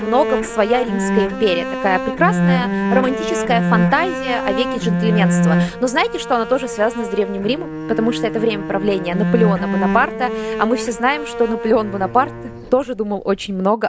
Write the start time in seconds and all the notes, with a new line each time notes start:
0.00 A3
0.45 A#3
0.87 G3
1.30 C4
2.17 F3
2.60 G3
3.06 A3
3.48 F3
3.92 C4
4.81 F3
5.68 A#3
7.43 D#3
9.11 F3
9.58 G3
10.00 A3
10.88 A#3
11.75 A#2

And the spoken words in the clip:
многом своя Римская империя, такая прекрасная романтическая фантазия о веке джентльменства. Но знаете, что она тоже связана с Древним Римом, потому что это время правления Наполеона Бонапарта, а мы все знаем, что Наполеон Бонапарт тоже думал очень много